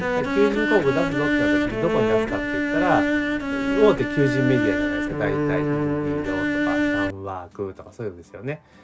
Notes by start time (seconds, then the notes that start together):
0.00 B3
0.24 C#4
0.54 D4
0.83 C#4
1.12 D4
1.70 A3
2.28 D4
3.40 C#4
3.98 D4
5.11 D3
6.25 D4